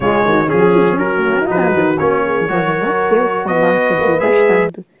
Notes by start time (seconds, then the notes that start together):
0.00 C#3 G#3 F4 C#5
0.25 D#3 F#4
0.46 F3 C#4 G#4
0.98 F#3 F#4 A#4
1.45 F3 D#4 B4
1.73 D#3
1.98 A#3 C#4 C#5
2.25 G#4
2.48 F#3 F#4 A#4
3.46 B3 B4 D#5
3.99 A#3
4.19 G#3 G#4 E5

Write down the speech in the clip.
Mas antes disso não era nada. Brandon nasceu com a marca do bastardo,